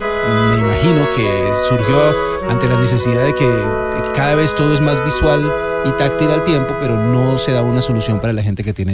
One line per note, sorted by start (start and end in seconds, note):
0.00 0.58 G#3
0.00 0.60 G#4
0.00 0.57 B4
0.00 1.21 E5
0.57 1.19 A#3
0.57 1.80 F#4
0.57 1.47 C#5
1.21 1.81 B3
1.21 1.78 D#5
1.48 2.38 B4
1.78 2.40 E3
1.78 2.40 G#4
1.78 2.98 C#5
2.40 3.00 F#3
2.40 4.20 F#4
2.40 2.98 A#4
2.98 3.61 B3
2.98 8.23 B4
2.98 5.41 D#5
3.61 4.19 A3
4.19 4.79 G#3
4.19 4.82 G#4
4.81 5.40 B3
4.81 5.10 A4
5.10 5.39 F#4
5.39 8.23 E3
5.39 8.23 G#4
5.39 8.23 E5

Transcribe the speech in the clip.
me imagino que surgió ante la necesidad de que cada vez todo es más visual y táctil al tiempo, pero no se da una solución para la gente que tiene